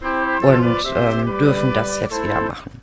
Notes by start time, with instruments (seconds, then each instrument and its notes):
0.00 bassoon C4, clarinet E4, oboe G4, flute C5
0.39 bassoon F3, clarinet F4, oboe A4
0.61 oboe B4, flute D5
0.82 bassoon C4, clarinet G4, oboe C5, flute E5
1.25 bassoon G3, oboe B4, flute D5
2.08 bassoon A3, clarinet E4, oboe A4, flute C5